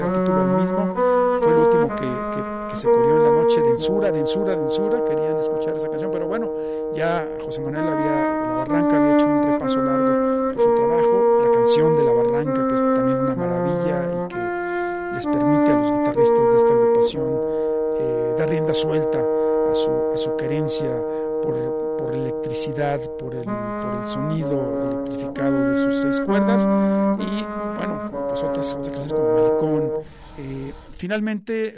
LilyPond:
\new Staff \with { instrumentName = "bassoon" } { \time 4/4 \tempo 4 = 64 fis4 b8 ais8 gis4 ais4 | dis1~ | dis16 dis'4 d'4 c'4 ais8.~ | ais4~ ais16 c'4 f4 f'8.~ |
f'16 d'4 ais4 dis4.~ dis16~ | dis1~ | dis4 gis4 cis4 cis'4 | g4 gis4 cis4 dis4 | }